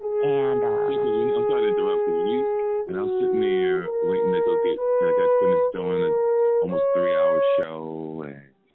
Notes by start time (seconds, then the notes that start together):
0.00 G#4
2.87 F#4
3.84 A#4
4.77 B4
5.74 A#4
6.69 C#5